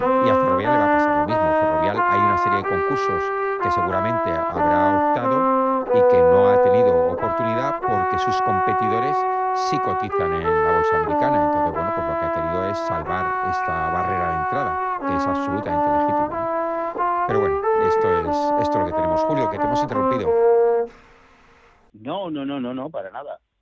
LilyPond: \new Staff \with { instrumentName = "trombone" } { \time 4/4 \tempo 4 = 92 c'4 d'4 dis'4 f'4 | g'4. f'8 e'4 d'4 | c'4 b2 e'4 | fis'2.~ fis'8 g'8 |
a'4 d'4 e'2 | fis'2. cis'4 | d'4 e'4 f'8 g'8 a'4 | d'4 dis'4 d'8 c'8 ais4 | }